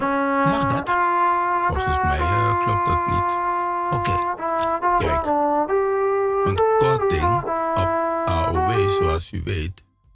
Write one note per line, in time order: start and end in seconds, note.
0.00 0.86 C#4
0.86 1.74 F4
1.75 2.18 F#4
2.18 4.37 F4
4.38 4.82 E4
4.82 5.03 F4
5.05 5.24 E4
5.24 5.68 D4
5.68 6.55 G4
6.55 6.99 A4
6.99 7.21 G4
7.21 7.43 F4
7.46 8.54 E4
8.54 8.73 F#4
8.73 9.17 G4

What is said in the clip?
Mag dat? Volgens mij eh, klopt dat niet. Oké. Kijk, een korting op AOW, zoals u weet,